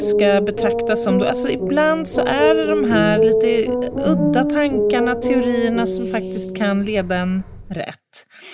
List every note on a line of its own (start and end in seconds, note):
0.00 0.52 G#3
0.57 1.07 A#3
1.07 1.59 B3
1.59 2.10 F#3
2.14 2.37 B3
2.37 2.63 A3
2.63 2.89 G#3
2.90 3.14 E3
3.14 3.65 A3
3.65 3.91 B3
3.95 4.17 C#4
4.17 4.68 D4
4.71 4.96 G#3
4.96 5.21 A#3
5.22 5.73 B3
5.73 6.77 F#3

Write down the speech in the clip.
ska betraktas som... Alltså ibland så är det de här lite udda Mm. tankarna, teorierna som faktiskt kan leda en rätt.